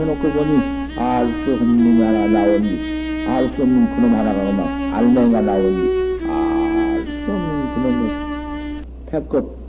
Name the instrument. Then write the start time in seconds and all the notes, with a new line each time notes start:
viola
0.00 C#4
0.88 D#4
1.78 E4
2.62 D#4
3.53 C#4
5.30 F#4
6.20 E4
7.05 D4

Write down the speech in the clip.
해놓고 보니 알수 없는 놈이 하나 나온디. 알수 없는 그놈 하나가 그만 알맹이가 나온디. 알수 없는 그놈을 배꼽